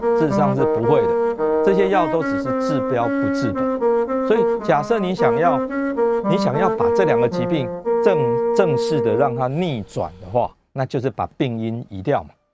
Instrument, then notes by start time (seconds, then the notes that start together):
bassoon
0.00 A#3
0.29 G3
0.56 D#3
0.81 A#3
1.37 D#3
1.91 D#4
2.19 C#4
2.43 C4
2.99 C#4
3.53 C4
3.79 A#3
4.06 C4
4.32 A#3
4.58 G#3
5.17 A#3
5.41 C4
5.68 C#4
5.95 A#3
6.22 G3
6.52 A3
6.77 A#3
7.30 F3
7.84 A#3